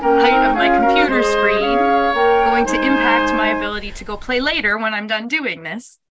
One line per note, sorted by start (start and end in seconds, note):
0.00 0.28 A#3
0.00 0.26 C#4
0.00 0.53 A#4
0.00 0.54 G5
0.29 0.54 C4
0.29 0.55 D#4
0.53 1.07 C#4
0.53 0.83 F4
0.53 0.80 G#4
0.53 1.07 F5
0.81 1.09 F#4
0.81 1.07 A#4
1.07 1.58 G#3
1.07 2.14 G#4
1.07 1.59 C5
1.07 1.61 D#5
1.58 2.11 C#4
1.58 2.65 C#5
1.58 2.13 F5
2.13 2.66 A#3
2.13 2.63 A#4
2.13 2.65 G5
2.63 3.71 G#3
2.63 3.69 D#4
2.63 3.70 C5
2.63 3.71 G#5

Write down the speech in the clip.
height of my computer screen going to impact my ability to go play later when I'm done doing this?